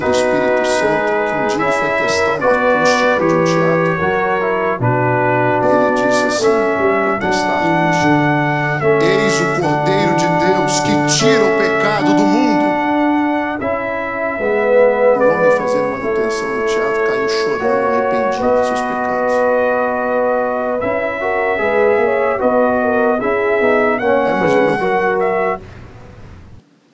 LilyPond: <<
  \new Staff \with { instrumentName = "trumpet" } { \time 4/4 \tempo 4 = 75 b'2 e''4 d''4 | cis''2 b'4 d''4 | e''4 fis''2 e''4 | fis''2 e''4 fis''4~ |
fis''4 e''2 d''8 cis''8~ | cis''2. dis''4~ | dis''2 e''2 | dis''4 e''4 fis''4. e''8 | }
  \new Staff \with { instrumentName = "horn" } { \time 4/4 fis'4 gis'4. ais'8 b'4~ | b'4 ais'4 fis'2 | a'1~ | a'1~ |
a'2 b'2 | a'2 cis''4 b'4~ | b'2~ b'8 ais'8 b'8 cis''8 | b'8 ais'8 gis'4 cis''8 b'8 ais'4 | }
  \new Staff \with { instrumentName = "trombone" } { \time 4/4 dis'2 e'4 fis'4 | g'4 fis'8 e'8 d'2 | cis'4 d'2 cis'4 | d'2 cis'4 d'4~ |
d'4 e'4 b2 | e'2 fis'2~ | fis'2 e'8 fis'8 gis'4 | fis'4 e'8 dis'8 cis'4 fis'4 | }
  \new Staff \with { instrumentName = "tuba" } { \time 4/4 b4 gis4 cis'4 b4 | e4 fis4 b,4 b4 | a8 g8 fis8 e8 d4 a4 | d8 e8 fis8 d8 a4 d'4~ |
d'4 cis'4 gis2 | a2 ais4 b4~ | b2 cis'4 gis8 ais8 | b4 cis'8 b8 ais8 gis8 fis4 | }
>>